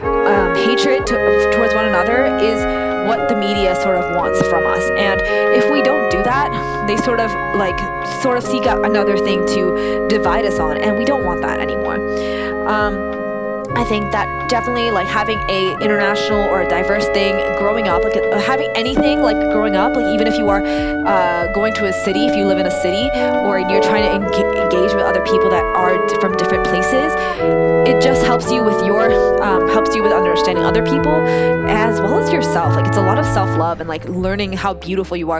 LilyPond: <<
  \new Staff \with { instrumentName = "trumpet" } { \time 4/4 \tempo 4 = 57 cis''4 dis''4 fis''4 f''4 | dis''2 cis''2 | dis''1~ | dis''4 cis''2 e''4~ |
e''2 fis''2 | e''4 fis''2 e''8 d''8 | cis''4 d''4 e''4 d''4 | cis''4 b'2 a'4 | }
  \new Staff \with { instrumentName = "horn" } { \time 4/4 gis'8 g'8 c''4 dis''4 cis''4~ | cis''4 c''4 gis'2~ | gis'1~ | gis'2. cis''4~ |
cis''2 d''2 | e''4 d''4. cis''8 b'4 | a'2 gis'4 fis'4 | e'8 a'4. gis'4 e'4 | }
  \new Staff \with { instrumentName = "trombone" } { \time 4/4 cis'4 gis'2. | ais'4 gis'8 fis'8 f'2 | c'1~ | c'4 f'2 gis'4~ |
gis'4 a'2.~ | a'2 d'4 e'4~ | e'4 fis'4 b4 a8 b8 | cis'8 d'8 e'8 b8 e'8 d'8 cis'4 | }
  \new Staff \with { instrumentName = "tuba" } { \time 4/4 ais4 gis4 c'4 cis'4 | fis4 gis4 cis2 | gis1~ | gis4 cis2 cis'4~ |
cis'4 a4 d'2 | cis'4 d'8 cis'8 b8 a8 gis4 | a8 gis8 fis4 e4 fis8 gis8 | a4 e2 a,4 | }
>>